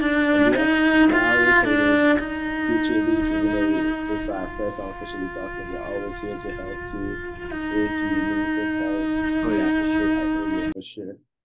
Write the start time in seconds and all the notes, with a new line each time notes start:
0.00 D4
0.56 D#4
1.12 F4
1.64 D4
2.18 D#4
4.30 F4
7.50 D#4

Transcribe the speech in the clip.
And yeah, I always say this future elites, even though we, this is our first time officially talking, we're always here to help too. If you need some help, oh yeah, for sure, area for sure.